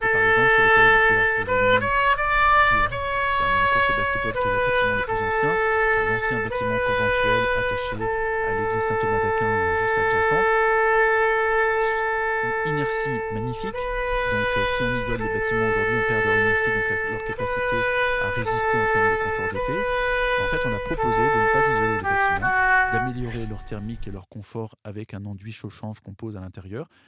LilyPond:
\new Staff \with { instrumentName = "oboe" } { \time 4/4 \tempo 4 = 83 a'2 b'8 cis''8 d''4 | cis''2 b'4 a'4~ | a'4 b'2 a'4~ | a'1~ |
a'2. b'4~ | b'4 a'2. | b'4. a'4. b'4~ | b'4 a'4. g'8 fis'4 | }